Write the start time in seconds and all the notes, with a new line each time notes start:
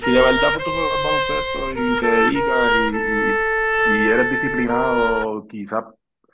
0.02 A#4
0.58 C5
1.75 A#4
2.02 A4
2.34 A#4
2.92 A4
4.68 A#4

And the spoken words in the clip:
Si de verdad pues, tú juegas baloncesto y te dedicas y, y, y eres disciplinado, quizás